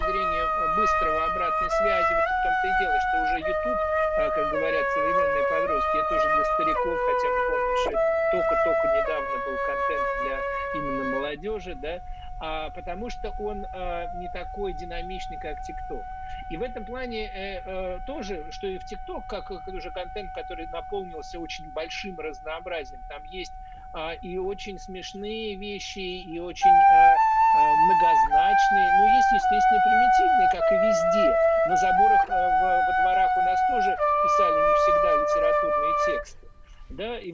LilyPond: \new Staff \with { instrumentName = "flute" } { \time 4/4 \tempo 4 = 53 dis''4. e''8 fis''4 dis''4 | cis''4 dis''4 b'4 e''4 | cis''2 fis''2~ | fis''1~ |
fis''1~ | fis''2.~ fis''8 g''8 | a''4 g''4 fis''4 e''4 | fis''16 g''16 fis''4. d''2 | }